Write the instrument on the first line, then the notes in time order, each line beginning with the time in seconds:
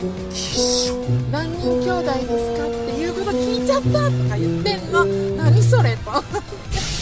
tuba
0.00 F#3
0.55 B3
1.06 B2
1.63 B3
2.28 A#3
3.30 B3
3.83 B2
4.36 E3
4.62 F#3
4.89 G3
5.41 A#2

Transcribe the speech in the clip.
すよ。何人兄弟ですかっていうこと聞いちゃったとか言ってんの。何それと。